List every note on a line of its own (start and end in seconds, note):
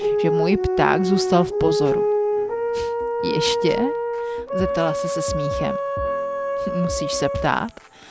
0.00 0.50 G#4
0.50 1.49 F#4
1.49 2.49 G#4
2.49 4.47 A#4
4.47 7.47 C#5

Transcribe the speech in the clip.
že můj pták zůstal v pozoru. Ještě? Zeptala se se smíchem. Musíš se ptát?